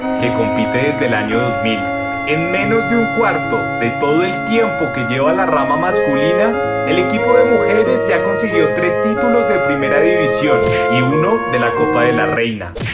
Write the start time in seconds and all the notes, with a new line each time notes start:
0.00 C4 D#4 G#4 F#5
1.29 C#4 F5
2.63 C#3
4.55 C#4
5.21 C4 D#4 D#5
5.89 G#3 G#4 C5
6.51 C#4 C#5 F5
6.84 C4
7.16 A#3 A#4
7.51 G#3
7.83 F#3 D#5
8.48 G#3 G#4 C5
9.13 C#4 C#5 F5
9.79 G#3 C5 D#5
10.45 A3 F4 F5
11.10 A#3 A#4 C#5
11.75 D#3 F#4 C5
12.07 C#5
12.24 D#5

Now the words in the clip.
que compite desde el año 2000. En menos de un cuarto de todo el tiempo que lleva la rama masculina, el equipo de mujeres ya consiguió tres títulos de primera división y uno de la Copa de la Reina.